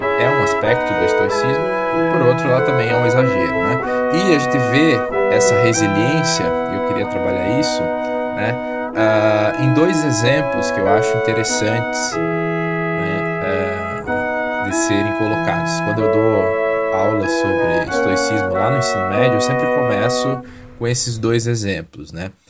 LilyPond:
<<
  \new Staff \with { instrumentName = "trumpet" } { \time 4/4 \tempo 4 = 94 e''4 fis''4 gis''2 | fis''4 e''4 dis''2 | e''4 g''4 fis''2~ | fis''2 gis''2~ |
gis''4 fis''2 e''4~ | e''2 fis''4 gis''4~ | gis''4 e''2 gis''4 | fis''4 e''4 dis''2 | }
  \new Staff \with { instrumentName = "horn" } { \time 4/4 gis'4 b'2. | c''8 b'4 a'8 b'2~ | b'1~ | b'1 |
cis''2 b'2~ | b'1~ | b'4 cis''2 b'4 | cis''2 b'2 | }
  \new Staff \with { instrumentName = "trombone" } { \time 4/4 e'4 dis'4 e'2~ | e'8 dis'8 e'4 fis'2 | b4 e'2 dis'4~ | dis'2 e'2~ |
e'2 dis'4 gis'4~ | gis'2 dis'4 e'4~ | e'2.~ e'8 dis'8 | cis'4 fis'2. | }
  \new Staff \with { instrumentName = "tuba" } { \time 4/4 cis'4 b8 a8 gis8 fis8 e4 | a8 b8 c'4 b2 | g8 fis8 e4 b2~ | b2 e'4 dis'4 |
cis'8 b8 a4 b4 e4~ | e4 gis4 b4 e'4 | e4 a2 e'4 | ais2 b2 | }
>>